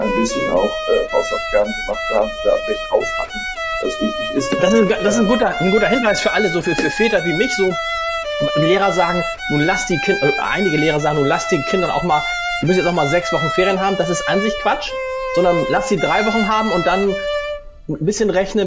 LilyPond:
\new Staff \with { instrumentName = "violin" } { \time 4/4 \tempo 4 = 109 b'8 cis''8 dis''4 e''4 fis''8 e''8 | dis''4. e''8 fis''8 e''8 dis''4 | cis''4 dis''4 f''4 fis''4 | gis''4 fis''4 e''4 d''4 |
e''4 fis''4 g''4 fis''4 | e''2 f''4 g''8 f''8 | e''4 d''2 c''4~ | c''4 f''4 e''4 d''4 | }